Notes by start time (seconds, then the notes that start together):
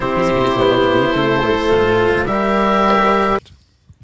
0.00 C4 E4 G4 C5
0.57 B3
1.12 A3 A4
1.69 F4
2.26 G3 G4 A#4 E5